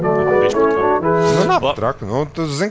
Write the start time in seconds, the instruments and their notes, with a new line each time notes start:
0.00 tuba F#3, trombone A3, horn F#4, trumpet D5
0.28 tuba G#3, trombone B3
0.51 tuba A3, trombone C#4, horn E4, trumpet C#5
0.77 trombone D4, horn F#4
0.98 tuba E3, trombone E4, horn G#4, trumpet B4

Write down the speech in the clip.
bija pat rāku. Nu, nav La- traki. Nu, tu zini,